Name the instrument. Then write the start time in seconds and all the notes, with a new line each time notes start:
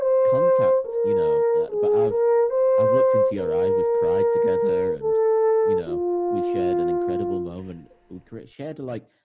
horn
0.00 C5
0.84 A#4
1.68 G#4
2.09 A#4
2.50 C5
3.36 A#4
5.00 A4
5.86 F4